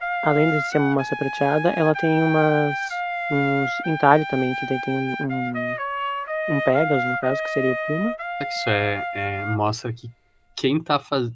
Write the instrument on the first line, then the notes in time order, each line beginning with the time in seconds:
trumpet
0.00 F5
0.71 F#5
0.98 G#5
1.94 G5
2.90 F5
3.83 G5
5.29 F5
5.54 D#5
5.78 C#5
6.26 D#5
6.74 F5
7.22 D#5
8.18 F5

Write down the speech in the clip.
além de ser uma maçã prateada, ela tem umas uns entalhe também, que tem um, um, Pegasus, no caso, que seria o Pluma. Isso é, é- mostra que quem tá, faz...